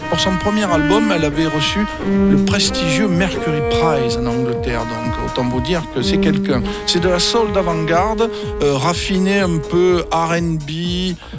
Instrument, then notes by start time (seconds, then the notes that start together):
double bass
0.00 D#4
0.65 D4
1.33 D#4
2.02 G3
2.68 C4
3.36 A#3
4.68 D#4
6.00 G3
6.65 G#3